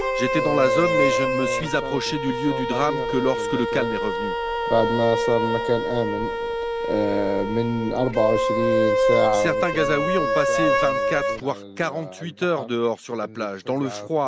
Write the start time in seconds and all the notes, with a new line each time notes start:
0.00 C5
1.64 A#4
8.13 C5
9.75 C#5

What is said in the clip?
J'étais dans la zone mais je ne me suis approché du lieu du drame que lorsque le calme est revenu. Euh, Certains Gazaouis ont passé 24 voire 48 heures dehors sur la plage, dans le froid,